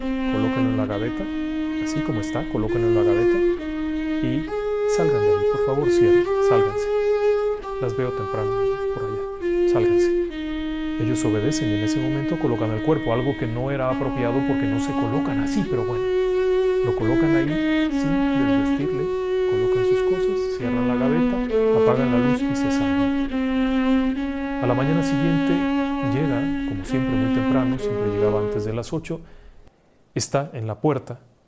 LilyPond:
\new Staff \with { instrumentName = "viola" } { \time 4/4 \tempo 4 = 67 c'4 dis'2 f'4 | dis'4 gis'4. f'8 g'8 gis'8~ | gis'8 g'2 f'4 dis'8~ | dis'2.~ dis'8 cis'8~ |
cis'4. fis'4. e'8 dis'8 | cis'4 fis'2 b4 | a8 b8 cis'4 c'4 cis'4~ | cis'2 c'4 gis4 | }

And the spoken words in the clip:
colóquenlo en la gaveta, así como está, colóquenlo en la gaveta y salgan de ahí, por favor, cierren, sálganse. Las veo temprano por allá, sálganse. Ellos obedecen y en ese momento colocan el cuerpo, algo que no era apropiado porque no se colocan así, pero bueno, lo colocan ahí sin desvestirle colocan sus cosas, cierran la gaveta, apagan la luz y se salen. A la mañana siguiente llega, como siempre muy temprano, siempre llegaba antes de las 8, está en la puerta